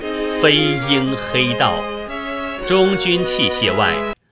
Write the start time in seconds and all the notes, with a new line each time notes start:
0.00 C4 D#4 G#4 D#5
0.52 C#4 F4 F5
0.80 G4 A#4
1.05 G#3 G#4 C5 D#5
2.06 C#4 C#5 E5
2.59 A#3 F#4 F#5
3.10 B3 B4 D#5
3.61 G#3 G#4 E5